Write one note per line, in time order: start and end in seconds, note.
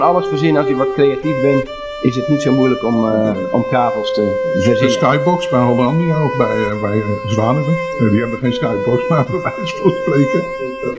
0.00 1.23 G4
1.23 1.65 C5
1.66 3.34 D5
3.34 5.87 C5
5.87 6.71 B4
6.72 8.41 C5
8.44 9.26 B4
9.26 10.95 C5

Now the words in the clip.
alles verzinnen. Als je wat creatief bent, is het niet zo moeilijk om, uh, om kavels te verzinnen. De skybox bij Hollandia of bij, uh, bij uh, Zwaluwen. die hebben geen skybox, maar bij wijze van spreken. Het